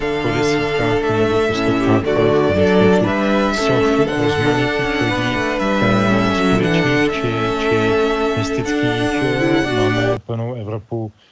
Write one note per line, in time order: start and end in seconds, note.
0.00 1.00 D3
0.00 1.51 D4
0.00 1.77 A4
0.00 1.02 F5
1.01 1.52 A3
1.01 2.03 E5
1.52 2.03 A2
1.52 2.03 C#4
1.78 2.03 G4
2.03 2.54 D3
2.03 2.54 A3
2.03 2.55 F#4
2.03 3.06 D5
2.54 3.04 F#3
2.54 3.57 D4
2.54 3.03 A4
3.03 3.56 G3
3.03 3.54 B4
3.03 4.07 E5
3.56 4.07 A3
3.56 4.06 C#4
3.56 5.08 A4
4.06 4.56 D3
4.06 6.08 D4
4.06 5.59 F#5
4.56 4.81 D4
4.83 5.08 C#4
5.08 5.33 B3
5.08 6.10 B4
5.33 5.58 A3
5.59 6.36 G3
5.59 6.60 E5
6.08 6.59 C#4
6.08 9.63 A4
6.36 6.61 F#3
6.59 6.86 E3
6.59 7.10 D4
6.59 7.08 F#5
6.87 7.12 D3
7.08 8.65 A3
7.08 8.65 C#4
7.08 8.61 E5
8.64 9.15 D4
8.64 9.39 D4
8.64 10.17 F#5
9.16 9.62 D3
9.39 9.65 E4
9.62 10.13 D4
9.62 9.92 F#4
9.62 10.14 D5
9.93 10.17 G4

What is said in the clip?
po desítkách nebo po stovkách let. Konec konců soch rozmanitých lidí, skutečných či, či mystických, e, máme plnou Evropu